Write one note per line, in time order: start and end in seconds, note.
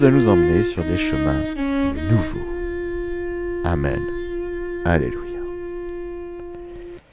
0.00 0.75 F4
0.78 1.55 D#4
1.55 1.94 C#4
1.96 2.33 D#4
2.33 6.97 F4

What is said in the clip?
de nous emmener sur des chemins nouveaux. Amen. Alléluia.